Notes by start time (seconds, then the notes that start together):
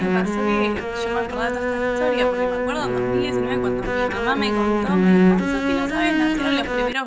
0.00 F#3
0.24 G#3
0.79 A#3
1.30 B3
2.79 B2
3.86 B3
4.11 A#3
4.35 G#3
4.88 F#3
5.39 C#4
5.89 D#4
6.38 C#4
6.66 B3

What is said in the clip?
me pasó que yo me acordaba de toda esta historia, porque me acuerdo en 2019 cuando mi mamá me contó, me dijo, ay Sofi, no sabes, nacieron los primeros